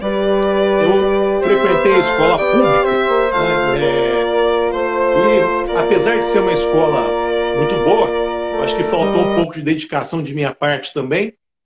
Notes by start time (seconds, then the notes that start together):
0.00 G3 G4 B4 D5
1.40 C4 C5 E5
1.66 B3
1.88 A3 A4 F5
2.36 B3 G4 D5 G5
2.63 F5
2.82 C4 C5 E5
3.07 A#3
3.31 A3 F4 F5
3.79 A#3 A#4 D5
4.70 A3 C5
5.67 A#3 A#4 D5
8.50 A3
8.98 G3 G4 D#5